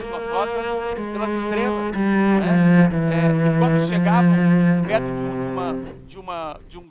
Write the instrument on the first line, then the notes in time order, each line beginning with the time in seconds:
cello
0.00 A#3
0.96 G#3
1.94 G3
2.42 F3
2.91 E3
3.88 F3
4.88 C3